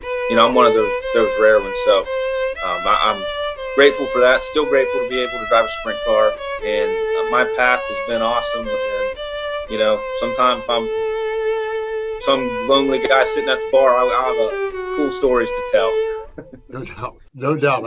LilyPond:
\new Staff \with { instrumentName = "violin" } { \time 4/4 \tempo 4 = 118 b'4 a'8 b'8 c''4 b'4 | c''4 e''4 d''4 c''4~ | c''4 b'4 e''4. d''8~ | d''8 cis''8 a'2 cis''4 |
d''4 c''4 d''4 c''4~ | c''4 a'2. | b'4 a'2 b'4 | a'8 g'8 fis'4 b'4 a'4 | }